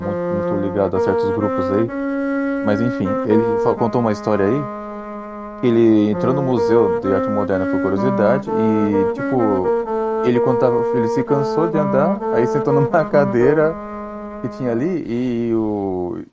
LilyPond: \new Staff \with { instrumentName = "bassoon" } { \time 4/4 \tempo 4 = 128 f2 ais4 c'4 | cis'2~ cis'8 c'8 ais4 | gis1~ | gis4 f4 ais4 c'4 |
cis'4 g4 a4 ais8 cis'8 | c'8 ais8 a4 ais2 | a4 g4 a4 ais8 gis8 | g8 dis8 gis2. | }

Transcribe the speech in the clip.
muito, muito ligado a certos grupos aí. Mas enfim, ele contou uma história aí que ele entrou no Museu de Arte Moderna por curiosidade e, tipo, ele quando tava, ele se cansou de andar, aí sentou numa cadeira que tinha ali e, o,